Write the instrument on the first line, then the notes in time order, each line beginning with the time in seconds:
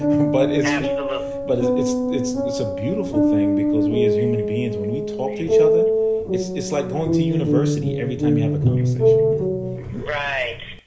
tuba
0.00 D4
0.80 C#4
1.59 B3
2.34 C#4
3.12 D4
3.90 G#3
5.47 A3
6.27 F#3
7.06 E3
7.44 D3
7.80 C#3
8.19 D3
8.63 B2
8.99 A3
9.39 F#3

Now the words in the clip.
but it's Absolutely. but it's, it's it's it's a beautiful thing because we as human beings when we talk to each other, it's it's like going to university every time you have a conversation. right.